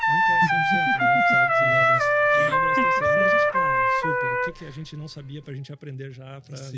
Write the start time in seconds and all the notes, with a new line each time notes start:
0.00 A5
0.48 G5
0.98 F5
1.49 E5
1.99 D5
2.51 C5
3.00 D5
3.53 C5
4.02 B4